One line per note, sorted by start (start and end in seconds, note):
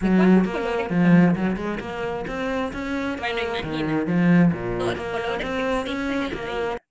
0.01 0.44 F#3
0.44 0.89 A#3
0.90 1.35 F3
1.35 1.56 F#3
1.56 1.78 G#3
1.80 2.25 A#3
2.27 2.72 C4
2.72 3.17 C#4
3.17 3.63 A#3
3.63 4.07 D#3
4.07 4.52 F3
4.52 4.95 A#2
4.95 5.40 A#3
5.41 5.86 C4
5.86 6.31 C#4
6.33 6.78 A#3